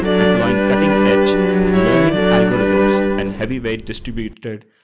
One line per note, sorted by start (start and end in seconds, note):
0.00 0.40 F#3
0.00 1.72 D4
0.00 0.41 A4
0.00 0.42 D5
0.42 1.31 G3
0.42 2.14 G4
0.42 1.72 B4
1.31 1.91 F#3
1.72 2.12 E4
1.72 2.09 C#5
1.92 2.12 E3
2.09 2.52 F#3
2.09 3.32 D4
2.09 2.53 A4
2.09 2.49 D5
2.51 3.33 G3
2.51 3.33 G4
2.51 3.31 B4